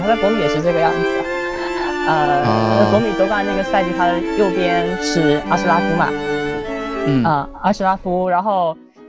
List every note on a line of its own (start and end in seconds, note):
0.00 0.63 D4
0.00 0.63 A4
0.00 0.62 D5
0.00 0.60 F5
0.62 1.24 E4
0.62 1.23 G4
0.62 1.82 C5
0.62 1.23 G5
1.23 1.54 F4
1.23 3.03 F4
1.23 2.42 A5
1.55 1.85 E4
1.84 2.15 D4
1.84 3.61 D5
2.15 2.45 C4
2.42 3.31 A#3
2.42 4.22 G5
3.03 3.33 E4
3.31 3.61 B3
3.31 3.64 D4
3.61 4.23 C4
3.61 4.84 E4
3.61 3.91 C5
3.95 4.21 A#4
4.21 4.84 C#4
4.21 5.41 A4
4.21 4.53 A5
4.53 4.83 G5
4.84 6.64 D4
4.84 5.43 D4
4.84 5.45 F#5
5.43 6.03 G3
5.43 6.02 B4
5.43 6.04 G5
6.02 6.62 D3
6.02 6.92 A4
6.02 6.63 F#5
6.62 7.22 A3
6.62 7.25 C#4
6.62 7.23 E5
6.92 7.23 G4